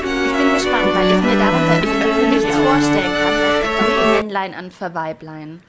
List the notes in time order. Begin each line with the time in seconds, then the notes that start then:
0.00 A#3 C#4 F#4 F#5
0.33 E5
0.62 B3 D4 D5
0.94 F#3
1.20 G3 B4 E5
1.51 E3
1.82 A3 C#4 A4
2.42 D3 D4 F#5
3.02 D4 A4 D5
3.60 A3 C#5 E5
3.94 G4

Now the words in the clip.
Ich bin gespannt, und weil ich mir darunter im Moment nichts vorstellen kann, weil es gibt doch nee. für Männlein an für Weiblein.